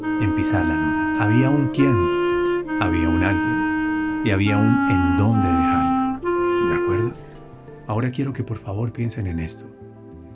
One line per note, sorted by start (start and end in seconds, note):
0.00 1.76 D#4
1.76 2.64 F4
2.64 4.40 D#4
4.42 5.29 C#4
5.29 6.17 C4
6.22 7.10 F4